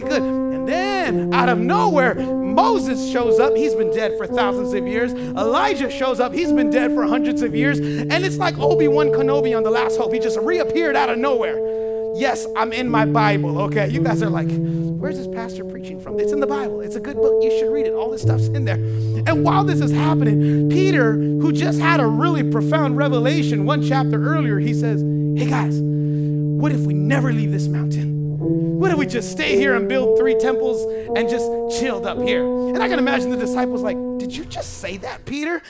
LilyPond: \new Staff \with { instrumentName = "tuba" } { \time 4/4 \tempo 4 = 56 c'4 f4 c'4 a4 | b4 cis'4 d'4 d4 | a1 | d4 e4 fis4 gis4 |
a4 a,4 d2~ | d1~ | d2~ d8 e8 fis8 g8 | a4 ais4 b2 | }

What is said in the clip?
good. And then out of nowhere, Moses shows up. He's been dead for thousands of years. Elijah shows up. He's been dead for hundreds of years. And it's like Obi Wan Kenobi on The Last Hope. He just reappeared out of nowhere. Yes, I'm in my Bible, okay? You guys are like, Where's this pastor preaching from? It's in the Bible. It's a good book. You should read it. All this stuff's in there. And while this is happening, Peter, who just had a really profound revelation one chapter earlier, he says, Hey guys, what if we never leave this mountain? What if we just stay here and build three temples and just chilled up here? And I can imagine the disciples like, Did you just say that, Peter?